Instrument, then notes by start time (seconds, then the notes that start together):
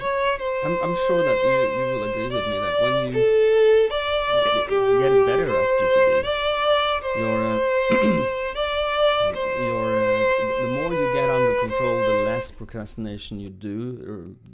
violin
0.00 C#5
0.39 C5
2.30 D5
3.13 A4
3.90 D5
4.68 G4
5.47 C5
6.23 D5
7.01 C5
8.54 D5
9.34 C5
10.90 B4
11.68 C5